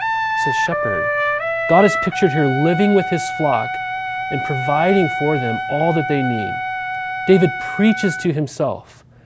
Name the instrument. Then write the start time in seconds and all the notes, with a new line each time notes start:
trumpet
0.00 A5
0.71 D5
1.39 E5
2.11 F#5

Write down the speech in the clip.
He says, Shepherd. God is pictured here living with his flock and providing for them all that they need. David preaches to himself